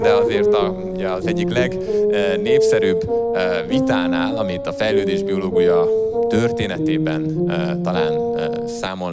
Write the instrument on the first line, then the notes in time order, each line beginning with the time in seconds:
tuba
0.00 A#3
0.32 G#3
0.59 F#3
1.22 F3
1.56 F#3
1.86 G#3
2.45 A3
3.07 A#3
3.70 C4
4.28 C#4
4.88 G3
5.51 A3
6.12 A#3
6.75 D#3
7.35 F3
7.93 A#3